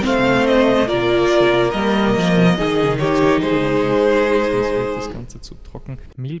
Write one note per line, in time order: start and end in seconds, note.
0.00 0.88 A3
0.00 0.85 C4
0.00 0.87 C5
0.00 0.46 F5
0.46 0.88 D#5
0.86 1.73 A#3
0.86 1.71 F4
0.86 2.56 A#4
0.86 1.70 D5
1.70 2.15 G3
1.70 2.58 A#3
1.70 2.97 D#5
2.16 2.58 F3
2.56 3.40 D#3
2.56 5.11 D#4
2.56 2.98 G#4
2.98 3.42 G4
2.98 3.40 C#5
3.40 5.09 G#3
3.40 5.13 G#4
3.40 5.10 C5